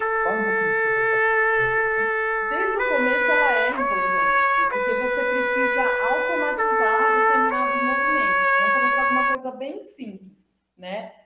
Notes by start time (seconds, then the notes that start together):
0.00 A4
2.79 B4
3.77 C#5
4.71 B4
6.57 A4
7.50 C#5